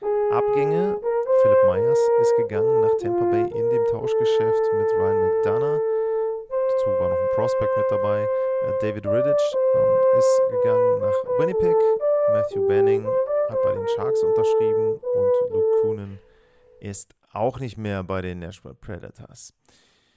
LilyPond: \new Staff \with { instrumentName = "horn" } { \time 4/4 \tempo 4 = 120 gis'2 ais'8 c''4 ais'8~ | ais'4 a'4 f'4 ais'4 | a'1~ | a'4 c''2.~ |
c''2 d''4 c''4~ | c''4 b'4 c''8 b'8 a'4 | d''4 g'4 c''8 d''8 c''8 ais'8 | a'2 b'4 a'4 | }